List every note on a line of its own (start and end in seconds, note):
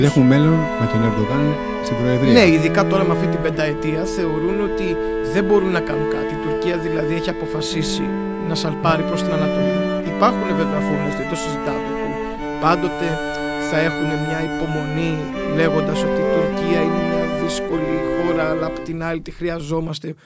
0.00 2.35 G#3
0.00 2.36 B3
0.00 2.36 B4
0.00 1.21 E5
1.22 3.57 D5
2.36 3.52 E3
2.36 8.86 E4
2.36 3.53 G#4
3.52 7.64 A3
3.52 10.02 A4
3.52 8.85 C#5
7.70 8.86 G3
8.85 10.04 F#3
8.85 11.21 D4
8.85 10.02 D5
10.04 11.20 G3
10.04 11.22 B4
10.04 12.37 E5
11.20 12.37 A3
11.20 12.38 C#4
11.20 15.33 A4
12.37 15.31 D3
12.37 14.72 D4
12.37 15.32 F#5
14.72 15.90 C4
15.33 17.68 G3
15.33 18.86 G4
15.33 15.91 D5
15.91 16.20 B3
15.91 16.52 C5
16.20 16.49 A3
16.50 17.67 B3
16.50 17.69 D5
17.68 18.85 C3
17.68 18.88 E4
17.68 18.89 C5